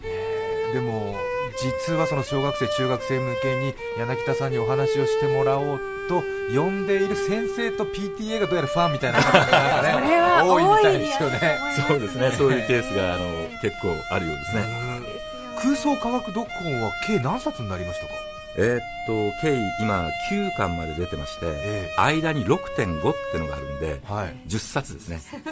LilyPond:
\new Staff \with { instrumentName = "violin" } { \time 4/4 \tempo 4 = 80 a'4. b'8 c''4 d''4 | c''4 ais'4 a'4. g'8~ | g'2. d''4 | f''4 cis''4 dis''4 f''4 |
dis''2 f''2 | dis''2 f''4 dis''4~ | dis''4 f''2. | dis''2 cis''2 | }